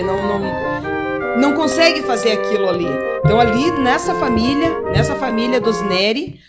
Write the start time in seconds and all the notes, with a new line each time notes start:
0.00 G3 G4 D5 A#5
0.21 F4
0.40 C4 D#4 C5 A5
0.61 D4 F4
0.81 D#4 G4 A#4 G5
1.02 C5
1.19 B3 D5 F5
1.61 C4 C5 D#5
2.01 G3 B4 D5
2.81 C4 C5 D#5
3.03 A#3
3.22 A3 F4 F5
3.60 A#3 A#4 C#5
4.03 F3 A4 C5
4.40 A#3 A#4 C#5
4.62 G#3
4.81 G3 D#4 D#5
5.19 G#3 G#4 C5
5.43 F#3
5.61 F3 F4 C#5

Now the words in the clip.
não não não consegue fazer aquilo ali. Então ali nessa família, nessa família dos Neri,